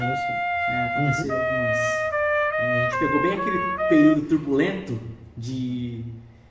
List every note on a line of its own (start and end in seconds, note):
0.00 1.26 F5
1.29 2.11 D#5
2.11 2.51 D5
2.51 2.91 D#5
2.91 3.33 C5
3.36 3.77 C#5
3.77 4.19 D#5